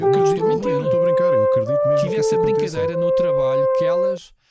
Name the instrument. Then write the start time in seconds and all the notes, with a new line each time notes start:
horn
0.01 G4
0.39 A4
0.62 B4
0.83 C5
1.66 D5
2.07 A4
2.72 B4
2.92 C5